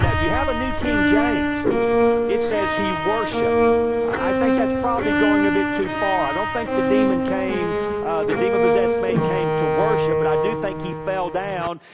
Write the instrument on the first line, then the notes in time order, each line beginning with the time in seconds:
double bass
0.00 D#4
0.83 D4
1.70 A#3
2.51 D#4
3.31 A#3
4.16 C4
5.01 D4
5.84 D#4
6.66 C4
7.49 G#3
8.34 A#3
9.16 D#3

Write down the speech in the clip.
Now, if you have a New King James, it says he worshiped. I think that's probably going a bit too far. I don't think the demon came, uh, the demon possessed man came to worship, but I do think he fell down